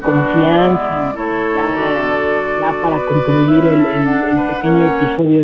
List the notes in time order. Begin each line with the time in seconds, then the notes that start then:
0.00 B3 D4 F#4 D5
0.56 G#3 B3 E4
1.13 A3 E4 A4 C#5
1.73 D3 F#4 D5
2.88 B3 B4
3.46 C#4 E4 E5
3.77 A4
4.03 D4 F#5
4.36 B4
4.62 A#3 C#4 C#5